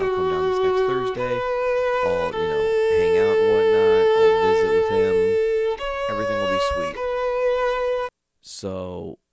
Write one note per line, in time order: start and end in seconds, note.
0.00 1.15 F#4
1.18 2.31 B4
2.31 5.77 A4
5.78 6.93 C#5
6.95 8.09 B4